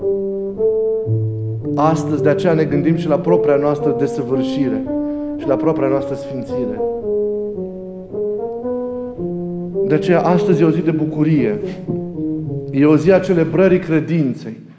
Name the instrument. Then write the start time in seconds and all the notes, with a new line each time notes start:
tuba
0.00 G3
0.56 A3
1.05 A2
1.62 D3
2.15 G3
2.70 F3
3.24 A3
3.79 A#3
4.31 C4
4.86 D4
5.41 D#4
5.94 C#4
6.48 B3
6.76 A#3
7.01 G#3
7.55 F#3
8.12 G#3
8.38 A#3
8.62 B3
9.17 F3
9.72 G3
10.25 G#3
10.78 D#3
11.36 G#3
11.60 F#3
11.87 F3
12.14 D#3
12.46 C#3